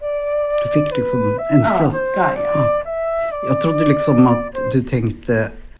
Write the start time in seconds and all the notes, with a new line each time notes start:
0.00 D5
0.91 B4
1.38 E5
1.92 C5
2.35 D5
2.85 E5
3.31 D5
4.53 C5